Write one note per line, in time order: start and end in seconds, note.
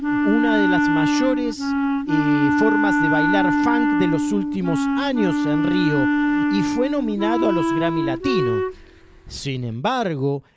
0.00 1.54 D4
1.55 2.04 C#4
2.04 4.59 D4
4.59 5.10 C#4
5.11 7.16 D4
7.16 8.18 E4
8.19 8.71 F#4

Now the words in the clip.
una de las mayores eh, formas de bailar funk de los últimos años en Río y fue nominado a los Grammy Latino. Sin embargo,